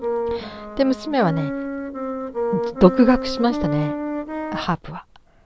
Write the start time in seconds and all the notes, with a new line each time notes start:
0.00 A#3
0.39 G#3
1.14 C#4
1.92 C4
2.33 A#3
2.73 C4
3.48 D4
4.26 D#4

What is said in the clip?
で娘はね独学しましたね。ハープは。